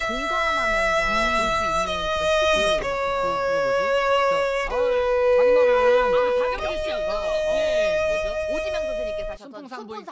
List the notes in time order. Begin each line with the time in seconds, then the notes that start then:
0.00 E5
1.86 D#5
2.82 C#5
4.70 B4
6.59 D#5